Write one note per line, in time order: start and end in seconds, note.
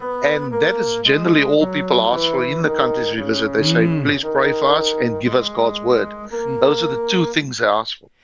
0.00 0.50 B3
0.51 1.03 A#3
1.03 1.56 G#3
1.59 2.10 F#3
2.10 2.62 E3
2.64 3.15 D#3
3.15 4.21 C#3
4.21 5.23 D#3
5.23 6.29 G#3
6.30 7.35 A#3